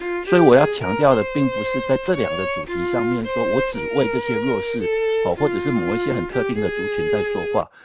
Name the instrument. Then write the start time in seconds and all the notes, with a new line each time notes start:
violin
0.00 F4
0.25 G4
0.54 G#4
0.80 A#4
1.10 C5
2.12 C#5
2.67 F4
3.24 C5
3.73 A#4
4.79 A4
5.36 F4
6.32 G4
6.55 G#4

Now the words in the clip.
所以我要强调的并不是在这两个主题上面说我只为这些弱势。哦，或者是某一些很特定的族群在说话。